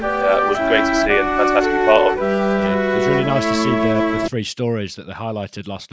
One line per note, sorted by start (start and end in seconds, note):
0.00 0.55 B3
0.00 0.54 G4
0.00 0.54 D5
0.00 1.07 G5
0.54 1.09 C#4
0.54 1.09 E4
0.54 1.07 E5
1.07 2.18 D4
1.07 2.17 F#4
1.07 1.61 D5
1.07 2.15 F#5
1.62 2.15 A4
2.15 3.22 G3
2.15 2.69 G4
2.15 3.23 B4
2.15 4.28 E5
2.69 3.21 F#4
3.21 4.28 A3
3.21 4.28 E4
3.21 4.28 C#5